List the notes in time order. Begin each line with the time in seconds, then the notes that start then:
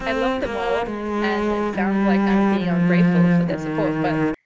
0.00 C4
0.45 A#3
0.86 G#3
1.75 G3
2.60 F3
3.51 D#3